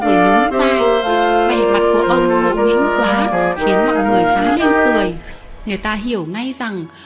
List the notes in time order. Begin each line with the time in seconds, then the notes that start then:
0.00 D4 A4 D5 F5
0.49 C4 G4 C5 E5
0.78 A#3
1.02 A3 F4 F5
1.51 A#3 D5
1.78 A#4
2.02 F3 C5
2.28 A4
2.55 A#3 A#4 D5
2.80 G#3
3.04 G3 A#3
3.30 F3 G#4
3.55 D#3 D#4 G4 D#5
3.94 G#4 F5
4.03 A#2 A#4
4.34 D4
4.44 G#4
4.56 D#3 D#4 G4 D#5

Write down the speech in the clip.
vừa nhún vai. Vẻ mặt của ông ngộ nghĩnh quá, khiến mọi người phá lên cười. Người ta hiểu ngay rằng